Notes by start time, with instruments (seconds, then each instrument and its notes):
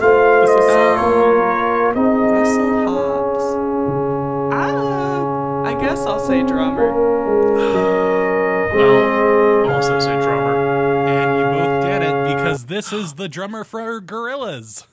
0.00 tuba A3, trombone F4, horn C5, trumpet F5
0.47 trumpet D#5
0.96 tuba A#3, horn A#4, trumpet C#5
1.94 tuba C4, trombone D#4, horn G#4, trumpet D#5
2.89 trombone C#4, tuba C#4, trumpet F5
3.87 tuba C#3
5.81 tuba C#4
6.26 tuba C4
6.78 tuba A#3, horn A#4
7.26 tuba G#3
7.71 tuba F#3, trumpet D#5
8.72 tuba G#3, trombone C4, horn G#4
9.67 tuba C#3, trombone C#4, trumpet F5